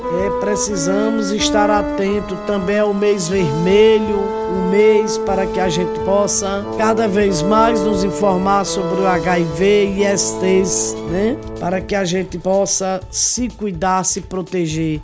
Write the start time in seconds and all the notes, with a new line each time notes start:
0.00 B3
0.68 C#4
1.36 D4
2.03 G#3
3.36 A3
6.61 A2
7.25 D3
8.62 E3
9.94 A2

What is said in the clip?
É, precisamos estar atento também ao mês vermelho, o mês para que a gente possa cada vez mais nos informar sobre o HIV e ISTs, né? Para que a gente possa se cuidar, se proteger.